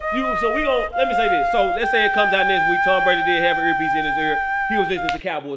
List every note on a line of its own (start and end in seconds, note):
0.00 0.90 D#5
0.91 1.80 F5
1.80 4.95 G5
4.95 5.18 F5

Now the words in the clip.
you, so we gonna let me say this. So let's say it comes out next week. Tom Brady did have an earpiece in his ear. He was listening to Cowboy